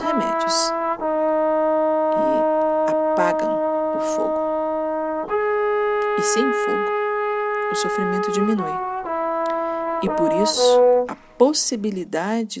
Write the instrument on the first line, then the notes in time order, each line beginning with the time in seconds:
trombone
0.00 E4
0.99 D#4
5.29 G#4
8.57 F#4
9.05 E4
10.08 D#4
10.55 B3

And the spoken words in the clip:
remédios e apagam o fogo. E sem fogo, o sofrimento diminui. E por isso, a possibilidade